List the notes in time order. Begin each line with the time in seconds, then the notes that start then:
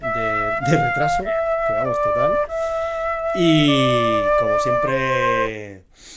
0.01 E5
0.60 F5
1.24 E5
1.85 D5
2.47 E5
3.67 D5
4.86 C5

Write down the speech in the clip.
de- de retraso, pero vamos, total. Y como siempre,